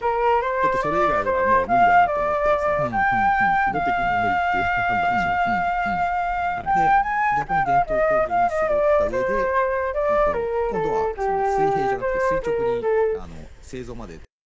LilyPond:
\new Staff \with { instrumentName = "flute" } { \time 4/4 \tempo 4 = 145 ais'4 c''4 d''4 c''4 | f''4 d''2 g''4~ | g''4 f''2.~ | f''1 |
g''4 gis''4 g''8 f''8 dis''4 | f''8 dis''8 d''4 c''2 | d''4 ais'4 a'4 g'4~ | g'4 c''4 ais'4 a'4 | }